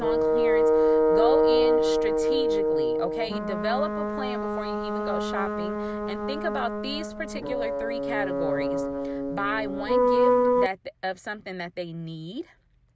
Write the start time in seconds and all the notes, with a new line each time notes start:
0.00 D#3
3.28 G#3
7.41 C#3
9.86 B3